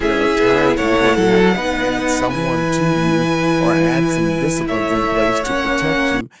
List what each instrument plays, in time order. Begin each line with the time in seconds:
0.00 cello C#4, viola E4, violin G#4 E5
0.38 cello B3
0.76 cello A3, violin C#5 F#5
1.15 cello F#3, violin A4
1.55 cello B3, viola D#4, violin B4
2.30 cello E3, viola E4, violin G#5
4.67 cello A3, violin C#5 E5
5.43 cello A#3, viola C#4, violin F#5